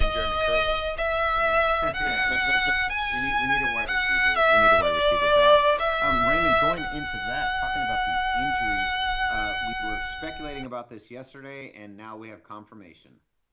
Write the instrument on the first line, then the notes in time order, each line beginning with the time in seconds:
violin
0.00 D#5
0.97 E5
1.93 F#5
2.89 G#5
3.87 F#5
4.35 E5
4.81 D5
5.78 E5
6.76 F#5